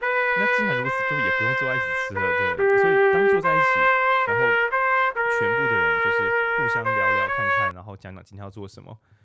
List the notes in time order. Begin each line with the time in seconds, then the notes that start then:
0.01 B4
0.84 C5
2.15 B4
2.58 G4
3.43 C5
4.27 A#4
4.71 C5
5.15 A#4
6.84 C5
7.27 C#5